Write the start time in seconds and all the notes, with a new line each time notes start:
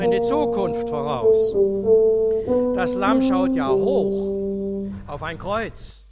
0.00 A#3
1.21 A3
1.53 G3
1.83 A3
2.47 B3
3.06 C4
3.65 G3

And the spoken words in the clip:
in die Zukunft voraus. Das Lamm schaut ja hoch auf ein Kreuz